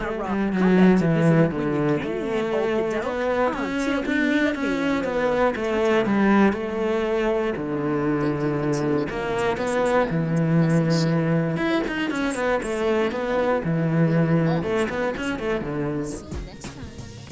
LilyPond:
\new Staff \with { instrumentName = "cello" } { \time 4/4 \tempo 4 = 119 a8 g8 fis4 e4 d4 | a2 b4 cis'4 | d'4 cis'4 b4 a4 | g4 a2 d4~ |
d2 ais4 b4 | e2. e'8 dis'8 | cis'8 b8 a4 b4 e4~ | e4 a8 b8 cis'8 a8 d4 | }